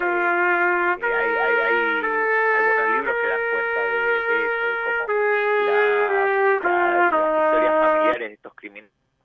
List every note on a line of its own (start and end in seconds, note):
0.00 0.99 F4
1.02 2.02 A#4
2.02 3.04 A4
3.05 5.08 A#4
5.08 6.09 G#4
6.09 6.60 G4
6.63 7.11 F4
7.11 8.13 D#4